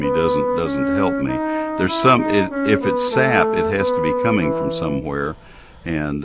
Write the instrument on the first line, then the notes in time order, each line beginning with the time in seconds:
bassoon
0.00 B3
0.62 C#4
1.26 D#4
1.87 E4
2.17 D#4
2.49 C#4
2.80 B3
3.10 A3
3.77 B3
4.38 E3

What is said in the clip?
me doesn't doesn't help me. There's some it, if it's sap, it has to be coming from somewhere, and